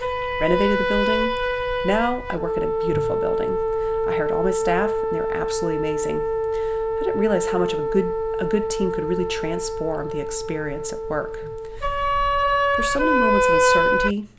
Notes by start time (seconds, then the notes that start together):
0.00 B4
2.36 A4
11.81 C#5
12.97 B4